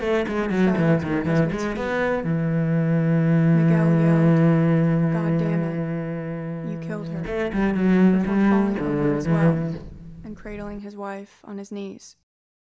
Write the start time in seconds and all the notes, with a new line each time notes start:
0.00 A3
0.27 G#3
0.49 F#3
0.77 E3
1.02 D#3
1.25 E3
1.52 G#3
1.76 B3
2.23 E3
7.26 A3
7.52 G3
7.74 F#3
8.25 G3
8.79 D3
9.23 E3